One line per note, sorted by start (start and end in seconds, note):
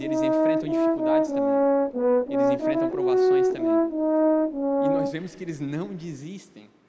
0.00 0.65 D#4
0.67 0.97 E4
0.97 1.26 D#4
1.26 1.90 C#4
1.93 2.26 B3
2.26 2.58 C#4
2.59 2.73 D#4
2.73 2.89 E4
2.91 3.55 F#4
3.57 3.89 E4
3.89 4.50 D#4
4.50 5.15 C#4